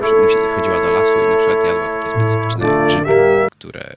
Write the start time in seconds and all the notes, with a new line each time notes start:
0.00 A3 E4 A4 C#5
2.14 A2
2.57 D3 A3 F4 D5
3.03 G3 A#3 G4 E5